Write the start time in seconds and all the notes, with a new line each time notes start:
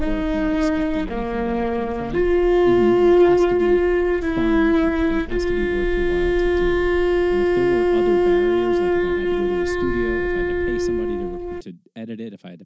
0.00 D#4
1.09 A#3
2.14 F4
4.22 E4
5.30 F4